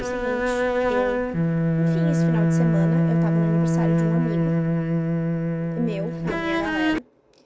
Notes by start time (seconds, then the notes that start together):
0.00 B3
1.33 E3
6.30 E4
6.64 D#4